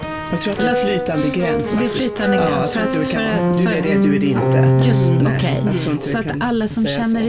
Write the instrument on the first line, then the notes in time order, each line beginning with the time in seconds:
double bass
0.00 D#4
0.57 B3
1.12 C4
1.39 A#3
1.65 G#3
2.20 B3
2.75 C4
3.30 F3
3.82 G3
4.38 C3